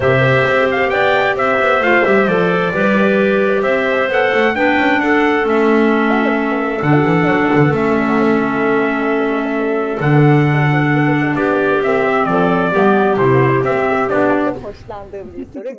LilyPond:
<<
  \new Staff \with { instrumentName = "trumpet" } { \time 4/4 \tempo 4 = 132 e''4. f''8 g''4 e''4 | f''8 e''8 d''2. | e''4 fis''4 g''4 fis''4 | e''2. fis''4~ |
fis''4 e''2.~ | e''2 fis''2~ | fis''4 d''4 e''4 d''4~ | d''4 c''4 e''4 d''4 | }
  \new Staff \with { instrumentName = "clarinet" } { \time 4/4 c''2 d''4 c''4~ | c''2 b'2 | c''2 b'4 a'4~ | a'1~ |
a'1~ | a'1~ | a'4 g'2 a'4 | g'1 | }
  \new Staff \with { instrumentName = "clarinet" } { \time 4/4 g'1 | f'8 g'8 a'4 g'2~ | g'4 a'4 d'2 | cis'2. d'4~ |
d'4 cis'2.~ | cis'2 d'2~ | d'2 c'2 | b4 e'4 c'4 d'4 | }
  \new Staff \with { instrumentName = "double bass" } { \time 4/4 c4 c'4 b4 c'8 b8 | a8 g8 f4 g2 | c'4 b8 a8 b8 cis'8 d'4 | a2. d8 e8 |
fis8 d8 a2.~ | a2 d2~ | d4 b4 c'4 f4 | g4 c4 c'4 b4 | }
>>